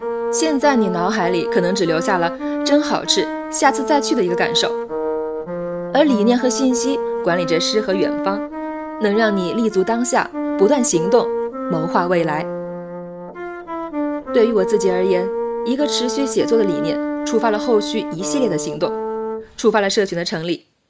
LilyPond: \new Staff \with { instrumentName = "bassoon" } { \time 4/4 \tempo 4 = 99 ais4 a4 ais4 c'4 | d'4 dis'4 a4 ais4 | dis4 f4 g8 a8 ais4 | c'4 d'4 dis'4 e'4 |
f'4 d'4 ais4 c'4 | f2 f'8 e'8 d'8 c'8 | ais2 a4 d'4~ | d'2 d4 a4 | }